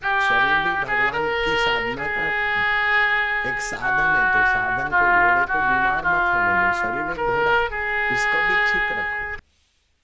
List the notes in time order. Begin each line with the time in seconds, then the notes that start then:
0.02 G4
0.87 G#4
1.12 A#4
1.97 G#4
3.80 F#4
4.90 F4
5.47 F#4
6.03 F4
7.16 A#4
7.70 G#4